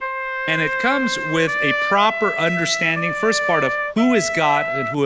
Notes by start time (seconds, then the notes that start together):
0.00 C5
1.47 D5
1.95 E5
2.95 D5
3.96 E5